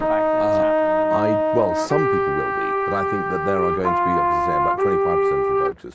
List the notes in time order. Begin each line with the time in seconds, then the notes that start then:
0.00 D#4
1.89 G4
3.84 F4
4.77 G4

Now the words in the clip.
fact that it's happened. And I well, some people will be, but I think that there are going to be, like I say, about 25% of the voters,